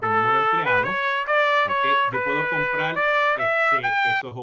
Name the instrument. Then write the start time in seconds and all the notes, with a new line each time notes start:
trumpet
0.02 A4
0.65 B4
0.83 C#5
1.27 D5
1.68 C#5
2.13 B4
2.95 D5
3.38 E5
3.82 G5